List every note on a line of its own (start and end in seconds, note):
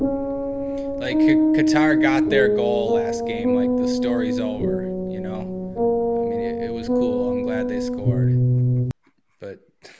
0.00 1.10 C#4
1.10 2.26 D#4
2.28 2.86 G#3
2.86 3.42 A#3
3.42 4.58 B3
4.60 5.75 F#3
5.75 6.87 A#3
6.87 8.02 B3
8.05 8.91 B2